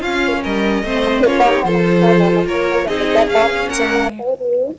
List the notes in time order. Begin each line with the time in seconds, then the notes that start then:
0.00 C#4 F4 F5
0.42 G3 A#4 D#5
0.82 A3 C4 C5
1.25 A#3 C#4 F4 C#5
1.42 D#4 G4
1.63 F3 F4 A4 C5
2.45 A#3 A#4 C#5
2.87 C4 D#4 G#4 D#5
3.27 C#4 F5
3.69 A#3 A#4 F#5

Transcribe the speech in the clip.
ភាពសុខខភាពបងហើយនឹងកូននៅខាងទៅយ៉ាងមិនដែរបងទៅឬ